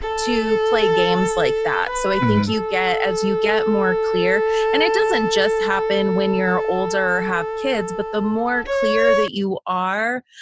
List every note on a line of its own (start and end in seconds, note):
0.02 1.86 A4
1.86 2.46 B4
2.46 8.65 A4
8.66 9.28 C#5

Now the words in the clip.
to play games like that. So I think mm-hmm. you get, as you get more clear, and it doesn't just happen when you're older or have kids, but the more clear that you are